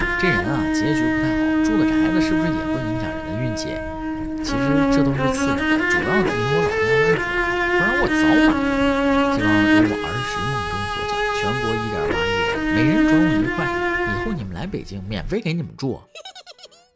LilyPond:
\new Staff \with { instrumentName = "cello" } { \time 4/4 \tempo 4 = 134 f'4 dis'2.~ | dis'1~ | dis'2 cis'4. c'8 | cis'8 dis'8 f'8 fis'8 gis'4 a'4 |
f'2 dis'4 cis'4~ | cis'4 dis'4 gis'2~ | gis'2. ais'4 | dis'2 f'2 | }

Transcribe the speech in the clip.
这人啊，结局不太好。住的宅子是不是也会影响人的运气？其实这都是次要的，主要是离我老家有点远，不然我早买了。希望如我儿时梦中所讲，全国一点八亿人，每人转我一块，以后你们来北京，免费给你们住，